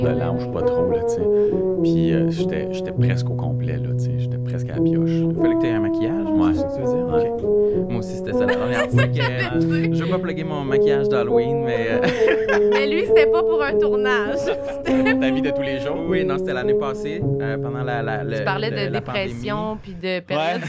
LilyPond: \new Staff \with { instrumentName = "tuba" } { \time 4/4 \tempo 4 = 101 b,4 b8 ais8 gis8 fis8 e4 | fis4 b,2. | e4 e'4. dis'8 cis'8 b8 | ais8 gis8 fis4 b4 b,4 |
e4 fis4 gis4 ais4 | b8 a8 gis4 a4 gis4 | cis'4 c'4 cis'4 fis4 | gis4 cis2. | }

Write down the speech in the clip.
de oui, l'an, où oui. je sais pas trop, là, tu sais. Puis euh, j'étais j'étais presque au complet, là, tu sais. J'étais presque à la pioche. Il fallait que tu aies un maquillage, hein, Ouais. c'est ça que tu veux dire? Ouais. Moi aussi, c'était ça la dernière fois que. Je veux pas plugger mon maquillage d'Halloween, mais. euh, Mais lui, c'était pas pour un tournage. C'était pour ta vie de tous les jours? oui, non, c'était l'année passée, euh, pendant la. tu parlais le- de la dépression puis de période Ouais.